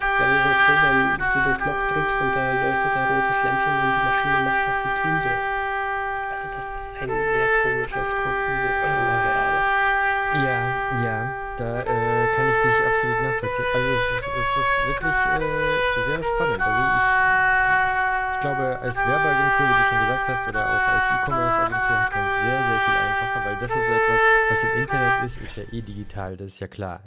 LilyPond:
\new Staff \with { instrumentName = "oboe" } { \time 4/4 \tempo 4 = 76 g'4. fis'8 g'2~ | g'1~ | g'4 a'4 g'2~ | g'2. a'4~ |
a'4 b'4 cis''4 fis'8 b'8~ | b'8 ais'8 fis'2. | g'2 fis'4 e'8 fis'8 | g'2 a'4. g'8 | }